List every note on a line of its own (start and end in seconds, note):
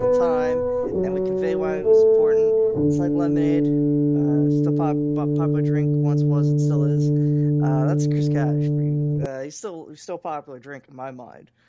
0.00 0.88 B3
0.93 1.83 F#3
1.83 2.75 A3
2.75 9.21 D3